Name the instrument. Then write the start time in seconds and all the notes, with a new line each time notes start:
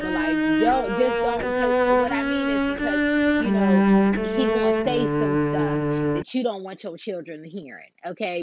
cello
0.00 D#4
0.71 A#3
1.42 B3
2.08 C#4
2.78 D4
3.44 G3
4.16 A3
4.85 D3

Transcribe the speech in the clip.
But like don't just don't cuz what I mean is because, you know, he to say some stuff that you don't want your children hearing, okay?